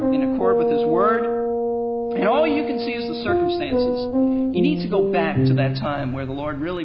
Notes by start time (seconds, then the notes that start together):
0.00 C4
0.39 A#3
3.27 F4
3.71 B3
4.12 C4
4.53 F3
4.90 G3
5.35 C3